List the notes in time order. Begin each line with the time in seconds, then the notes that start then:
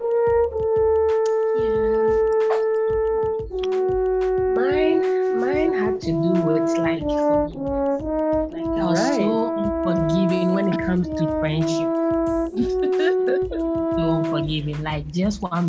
0.00 A#4
0.52 A4
3.50 F#4
6.02 E4
7.00 D4
7.54 C#4
7.99 D#4
8.50 E4
11.01 D#4
11.51 E4
12.53 F#4
13.50 E4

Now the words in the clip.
Yeah. Mine, mine had to do with like forgiveness. Like I was right. so unforgiving when it comes to friendship. so unforgiving. Like just one